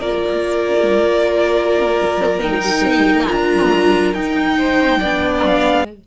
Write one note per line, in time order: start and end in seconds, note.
0.00 2.40 A#3
0.00 2.41 F4
0.00 4.57 A#4
0.00 2.40 D5
2.40 3.27 D#4
2.40 3.26 D#4
2.40 3.27 G5
3.26 4.13 D4
3.26 4.13 F4
3.26 4.13 A#5
4.13 5.00 D#4
4.13 5.02 D#4
4.13 5.44 G5
4.57 4.99 C5
4.99 5.85 B3
4.99 5.85 D4
4.99 5.85 D5
5.45 5.85 F5